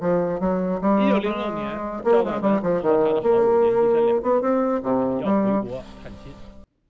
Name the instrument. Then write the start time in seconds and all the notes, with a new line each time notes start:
bassoon
0.00 F3
0.40 F#3
0.81 G3
1.23 G#3
2.04 A#3
2.23 G#3
2.41 G3
2.62 F3
2.82 D#3
3.22 A#3
4.22 B3
4.41 C4
4.82 C3
5.23 G3